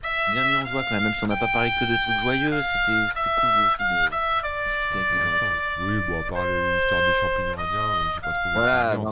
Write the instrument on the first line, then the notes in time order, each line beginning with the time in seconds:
oboe
0.03 E5
0.64 F5
1.29 G5
2.51 F5
3.15 E5
3.78 F5
4.11 E5
4.42 D5
6.34 C5
7.57 D#5
8.22 F5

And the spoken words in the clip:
bien mis en joie quand même. Même si on n'a pas parlé que de trucs joyeux, c'était, c'était cool aussi de discuter avec les gens et tout. Oui, bon, à part l'histoire des champignons indiens, euh, j'ai pas trop gâché Voilà, non,